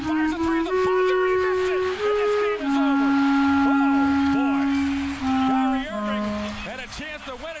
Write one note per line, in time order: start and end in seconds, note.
0.00 0.33 D#4
0.34 0.66 E4
0.66 1.96 F#4
1.96 2.59 G#4
2.59 5.18 C#4
5.18 5.84 C4
5.87 6.52 G#3